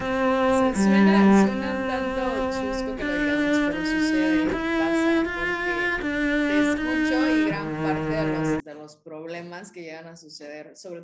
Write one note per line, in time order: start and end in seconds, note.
0.00 0.73 C4
0.75 1.47 G3
1.47 2.97 C4
3.00 3.72 D4
3.72 4.47 D#4
4.52 5.25 E4
5.25 6.00 F4
6.01 6.76 D4
6.76 7.50 D#4
7.50 8.60 D#3